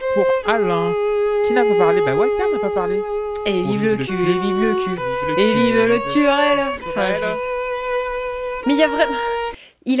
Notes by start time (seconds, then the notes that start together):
0.00 C5
0.43 G#4
4.06 F#4
4.97 B4
5.88 C#5
6.81 B4
8.62 A#4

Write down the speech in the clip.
pour Alain. Qui n'a pas parlé Bah Walter n'a pas parlé. Et vive, le, cul, et vive le cul, et vive le, le turel. Mais il y a vraiment... Il